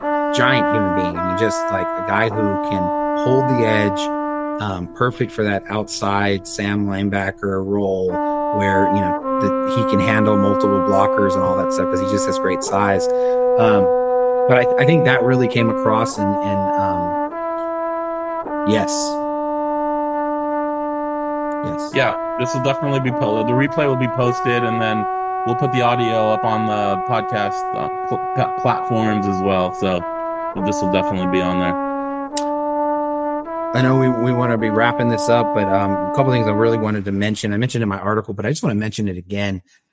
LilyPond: \new Staff \with { instrumentName = "trombone" } { \time 4/4 \tempo 4 = 52 d'4 e'4 d'2 | e'2. d'4 | c'2. b4~ | b4. c'8 d'4 e'4 |
d'2. e'4 | d'8 e'8 fis'2.~ | fis'2 e'8 d'8 cis'4 | d'4 e'4 d'2 | }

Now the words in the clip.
giant human being. I mean, just like a guy who can hold the edge, um, perfect for that outside Sam linebacker role where, you know, that he can handle multiple blockers and all that stuff because he just has great size. Um, but I, I think that really came across and, and, um, Yes. Yes. Yeah, this will definitely be posted. The replay will be posted, and then we'll put the audio up on the podcast uh, pl- platforms as well. So this will definitely be on there. I know we, we want to be wrapping this up, but um, a couple things I really wanted to mention. I mentioned in my article, but I just want to mention it again.